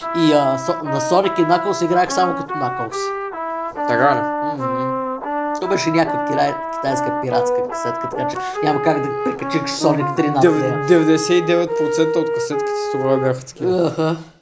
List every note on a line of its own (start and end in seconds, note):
0.01 0.84 E4
0.84 1.22 D#4
1.22 2.06 E4
2.07 2.48 C#4
2.48 2.90 F#4
2.91 3.33 G4
3.33 3.74 E4
3.76 4.58 D4
4.58 5.20 C4
5.23 5.62 D4
5.62 6.03 E4
6.05 6.45 D4
6.45 6.87 E4
6.88 7.27 D4
7.27 7.69 B3
7.70 8.12 E4
8.15 8.34 D4
8.34 8.54 F#4
8.54 9.37 G#4
9.39 9.80 C#4
9.80 9.99 D#4
9.99 10.16 F4
10.16 10.37 F#4
10.44 11.67 G#4
11.67 12.50 A#4
12.50 13.33 G#4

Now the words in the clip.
И а, со, на Sonic и Knuckles играех само като Knuckles. Така ли? Мгм. То беше някаква китайска пиратска касетка, така че няма как да прикачиш Sonic 3 над Дев- нея. 99% от касетките тогава бяха такива. Аха.